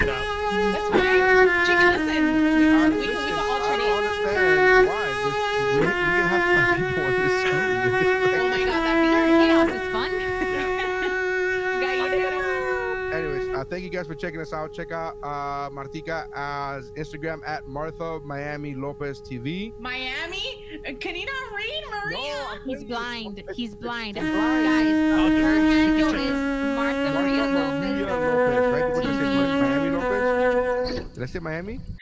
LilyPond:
\new Staff \with { instrumentName = "cello" } { \time 4/4 \tempo 4 = 62 gis'4 fis'8 f'8 dis'4 gis'4~ | gis'8 fis'8 gis'4 f'4 fis'4~ | fis'4 e'4 fis'2~ | fis'2 gis'2~ |
gis'1~ | gis'1~ | gis'4 dis'2 cis'4~ | cis'4 b4 cis'4 b4 | }